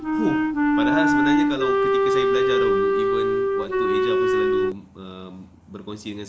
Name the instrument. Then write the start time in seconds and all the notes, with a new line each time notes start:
clarinet
0.00 D#4
0.52 D4
1.56 G4
3.68 F#4